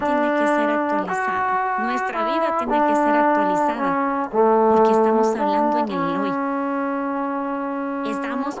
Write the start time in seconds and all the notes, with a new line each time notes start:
0.00 D4
1.08 F#4
2.14 E4
2.69 D4
3.76 C#4
4.32 A3
5.37 D4
5.88 C#4